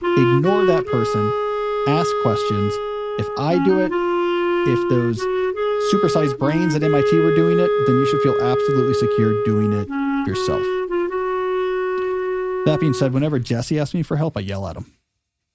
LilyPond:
\new Staff \with { instrumentName = "clarinet" } { \time 4/4 \tempo 4 = 146 f'4 fis'4 gis'2~ | gis'1~ | gis'8 cis'8 dis'8 f'2~ f'8~ | f'8 fis'4 gis'2 dis'8~ |
dis'8 gis'2.~ gis'8~ | gis'1 | cis'4 fis'4. f'8 fis'4~ | fis'1 | }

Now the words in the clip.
Ignore that person. Ask questions. If I do it, if those supersized brains at MIT were doing it, then you should feel absolutely secure doing it yourself. That being said, whenever Jesse asks me for help, I yell at him.